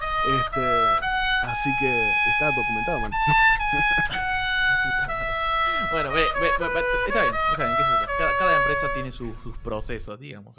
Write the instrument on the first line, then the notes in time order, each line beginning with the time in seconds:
oboe
0.00 D#5
0.51 E5
1.01 F#5
1.47 G#5
3.11 A5
3.59 G#5
4.12 F#5
5.07 E5
6.09 D#5
6.33 C#5
6.60 B4
7.09 C#5
7.32 D#5
7.58 E5
8.07 C#5